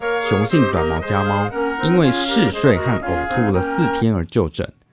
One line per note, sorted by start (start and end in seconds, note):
0.00 0.48 A#3
0.00 0.23 A#4
0.00 0.49 C#5
0.00 0.49 F5
0.23 0.48 G#4
0.49 0.74 C4
0.49 1.01 G4
0.49 0.74 C5
0.49 1.24 D#5
0.75 1.00 A#3
0.75 1.00 A#4
1.01 1.52 G#3
1.01 1.51 G#4
1.01 1.51 C5
1.24 1.49 F5
1.49 1.78 A#3
1.49 1.76 C#4
1.49 2.01 A#4
1.49 1.99 F#5
1.77 2.02 C4
1.77 2.01 D#4
2.01 2.52 C#4
2.01 2.26 F4
2.01 2.27 G#4
2.01 2.52 F5
2.27 2.51 G4
2.27 2.52 A#4
2.51 3.00 G#3
2.51 2.74 G#4
2.51 2.74 C5
2.51 3.02 D#5
2.74 2.99 F#4
2.74 2.99 A#4
3.00 3.25 C#4
3.00 3.27 F4
3.00 3.52 G#4
3.00 3.52 F5
3.28 3.53 C4
3.28 3.52 D#4
3.52 4.03 A#3
3.52 4.03 C#4
3.52 4.03 A#4
3.52 4.03 G5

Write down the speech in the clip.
雄性短毛家猫，因为嗜睡和呕吐了四天而就诊。